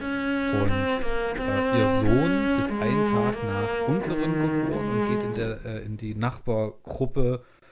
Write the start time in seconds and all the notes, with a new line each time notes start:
0.00 C#4
0.68 C4
1.01 A#3
1.38 C4
2.06 C#4
2.69 G#3
3.33 A#3
4.05 D#3
4.72 G#3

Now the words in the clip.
Und äh, ihr Sohn ist einen Tag nach unseren geboren und geht in, der, äh, in die Nachbargruppe